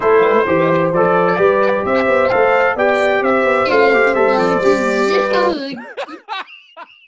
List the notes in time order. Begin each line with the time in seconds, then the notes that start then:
0.00 A3 E4 A4 C5
0.22 B4
0.46 E3 G4 C5
0.93 F3 A4 D5
1.37 G3 G4 B4
1.84 C4 C5 E5
2.07 B3
2.29 A3 A4 F5
2.75 B3 G4 D5 G5
3.21 C4 C5 E5
3.44 B3
3.68 A3 F4 F5
3.93 G4
4.14 G3 A4 E5
4.36 F3 D5
4.60 G3 G4
5.09 B4
5.32 F4